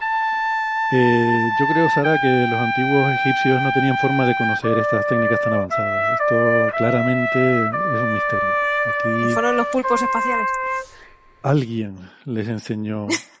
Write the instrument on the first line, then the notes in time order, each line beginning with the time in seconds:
trumpet
0.00 A5
2.03 G5
4.63 D5
5.70 E5
6.19 D5
6.72 E5
7.72 D5
9.83 C5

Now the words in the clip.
Eh, yo creo, Sara, que los antiguos egipcios no tenían forma de conocer estas técnicas tan avanzadas. Esto claramente es un misterio. Aquí Fueron los pulpos espaciales. alguien les enseñó